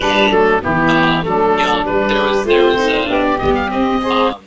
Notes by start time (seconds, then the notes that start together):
0.00 G3 D4 B4
0.30 F#3 A3 A4
0.61 E3 B3 E4 G4
1.22 F#3 A3 D4 A4
1.85 G3 B4
2.17 G4
2.44 A3 C4 F4 C5
2.78 D#4
3.05 B3 D4 G4
3.12 D5
3.38 G3 B3 D#5
3.54 F5
3.68 C4 D#5
4.01 G#4 C5